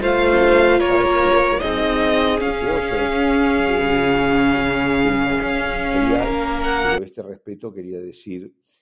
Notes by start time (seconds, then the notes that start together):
0.00 A3 F4 C5 F5
0.79 A#3 A#4 C#5
1.59 C4 D#4 G#4 D#5
2.38 C#4 F5
3.79 C#3
5.40 C#4
6.18 A#3 A#4
6.63 F#5